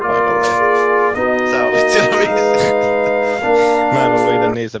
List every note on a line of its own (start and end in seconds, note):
0.00 1.14 A#3
0.00 1.13 F4
0.00 0.58 A#4
0.00 1.14 D5
0.58 1.14 G#4
1.14 1.69 B3
1.14 3.40 D#4
1.14 2.30 F#4
1.14 2.25 D#5
1.69 2.26 A#3
2.25 3.40 G#3
2.25 4.51 F5
2.31 3.42 B4
3.41 4.54 A#3
3.41 4.54 D4
3.41 3.98 A#4
4.00 4.54 G#4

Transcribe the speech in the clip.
paikalle. Ja... Sä olit siellä vissiin. mä en ollut itse niissä